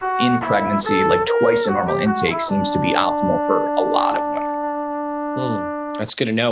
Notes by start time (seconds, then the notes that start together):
0.01 F#4
0.42 E4
0.84 A4
1.27 A#4
1.68 F#4
1.87 G4
2.07 F#4
2.30 E4
2.49 D4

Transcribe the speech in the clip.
in pregnancy, like twice a normal intake, seems to be optimal for a lot of women. Mm. That's good to know.